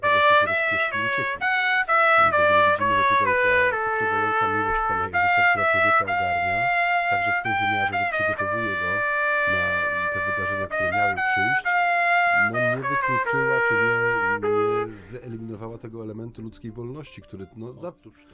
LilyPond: \new Staff \with { instrumentName = "trumpet" } { \time 4/4 \tempo 4 = 129 d''4 e''4 cis''4 fis''4 | e''4 d''4 cis''4 b'4 | a'2. f''4 | e''4 f''2. |
g''4 f''8 dis''8 d''2~ | d''2. dis''8 f''8 | fis''4 f''2 dis''8 cis''8 | c''8 ais'2~ ais'8 gis'4 | }